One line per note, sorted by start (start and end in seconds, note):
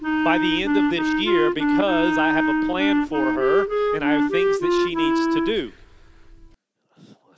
0.00 0.61 D#4
0.62 0.93 D4
0.94 1.23 D#4
1.23 1.54 F4
1.56 1.84 D4
1.84 2.75 D#4
2.75 3.06 D4
3.10 3.37 D#4
3.37 3.67 G4
3.67 3.98 G#4
3.99 4.29 D4
4.29 4.59 G4
4.59 4.90 F4
4.91 5.52 E4